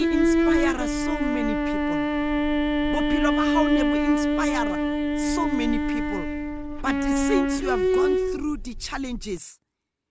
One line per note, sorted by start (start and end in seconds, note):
0.00 0.76 E4
0.77 6.84 D4
6.84 7.60 C#4
7.62 8.38 F#4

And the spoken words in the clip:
inspire so many people. Bophelo ba bo inspire so many people. But since you have gone through the challenges